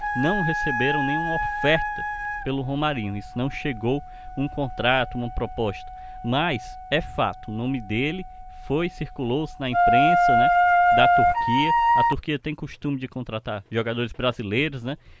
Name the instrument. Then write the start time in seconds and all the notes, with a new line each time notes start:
flute
0.00 G#5
2.43 F#5
9.71 F5
11.34 A#5